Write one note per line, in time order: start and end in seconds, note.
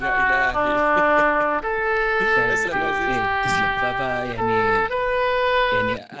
0.00 0.53 F#4
0.53 1.62 D4
1.62 2.71 A4
2.71 4.34 G4
4.36 4.89 A4
4.89 5.97 B4